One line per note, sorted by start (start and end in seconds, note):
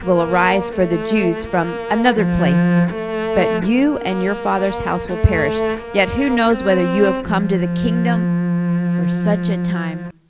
0.01 0.72 A#3
0.72 1.44 A3
1.45 2.16 A#3
2.16 2.88 F3
2.90 3.62 A3
3.63 5.08 A#3
5.09 5.78 A3
5.78 6.50 A#3
6.51 7.24 C4
7.24 10.11 F3